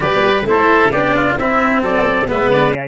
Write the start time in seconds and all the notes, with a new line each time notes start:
0.00 G3 G4 B4 D5
0.44 A3 E4 A4 C5
0.91 B3 D4 G4 D5
1.15 F4
1.38 C4 E4 E5
1.81 F#3 A4 D5
2.27 G#3 B3 B4 E5
2.52 D5